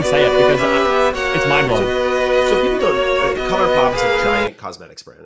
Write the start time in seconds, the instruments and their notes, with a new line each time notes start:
0.00 cello B3, viola F#4, violin B4 D5
0.58 cello C#4, viola G4, violin E5
0.85 cello B3
1.11 cello A#3, viola F#4, violin C#5 F#5
1.69 cello B3, violin B4 D#5
2.79 cello A#3, violin C#5
3.35 cello B3, violin B4 D#5
3.91 cello A#3, viola G#4, violin F5
4.22 cello G#3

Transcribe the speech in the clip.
and say it because I, it's mind blowing. So, so, people don't, uh, ColourPop is a giant cosmetics brand.